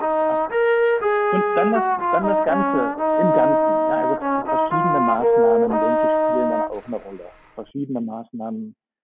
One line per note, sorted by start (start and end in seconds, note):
0.00 0.50 D#4
0.50 1.00 A#4
1.01 1.74 G#4
1.74 1.99 F#4
1.99 2.22 F4
2.22 2.47 D#4
2.48 2.97 C#4
2.97 4.20 D#4
4.20 4.44 C#4
4.46 4.70 D#4
4.70 5.19 F4
5.19 5.68 A#3
5.72 6.71 D#4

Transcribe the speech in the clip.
Ja. Und dann das, dann das Ganze im Ganzen. Ja, also die verschiedenen Maßnahmen, denke ich, spielen dann auch eine Rolle. Verschiedene Maßnahmen,